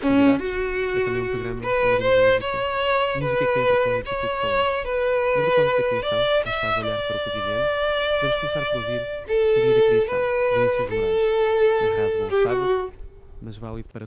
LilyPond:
\new Staff \with { instrumentName = "violin" } { \time 4/4 \tempo 4 = 149 cis'4 fis'2. | b'4 c''4 cis''2 | b'2 cis''2 | b'2. d''4 |
e''4 d''2.~ | d''2. a'4~ | a'4 b'2 a'4~ | a'2~ a'8 g'8 fis'4 | }